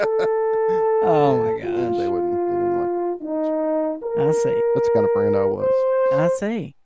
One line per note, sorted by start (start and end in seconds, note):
0.00 1.60 A4
1.63 3.20 F4
3.20 4.00 D#4
4.01 5.59 A#4
5.59 6.39 C5